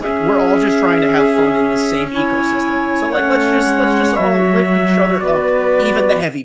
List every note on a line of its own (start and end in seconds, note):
0.00 2.10 C#4
0.00 3.14 C#4
0.00 2.07 G#4
0.00 2.09 E5
2.12 3.15 E4
2.12 5.23 C#5
2.12 3.12 G#5
3.12 3.65 A3
3.12 4.17 C#4
3.12 4.16 F#5
3.65 4.17 G#3
4.16 5.21 F#3
4.16 6.24 F#4
4.16 5.19 E5
5.19 6.24 B3
5.19 6.24 B4
5.19 6.23 D5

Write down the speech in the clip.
like we're all just trying to have fun in this same ecosystem. So like let's just let's just all lift each other up, even the heavy